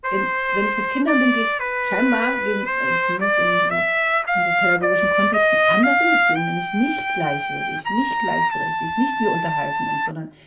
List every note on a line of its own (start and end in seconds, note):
0.03 1.06 C5
1.06 1.59 D5
1.59 2.65 B4
2.65 3.18 C5
3.20 3.70 D5
3.70 4.23 E5
4.26 4.79 F5
4.81 5.33 D5
5.33 5.83 D#5
5.83 6.35 F5
6.35 7.81 G5
7.84 8.51 A#5
8.51 10.10 A5